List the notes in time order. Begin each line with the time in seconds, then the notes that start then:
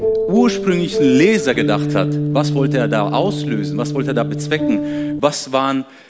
0.00 A3
0.31 G3
0.91 A3
1.53 D3
4.57 D4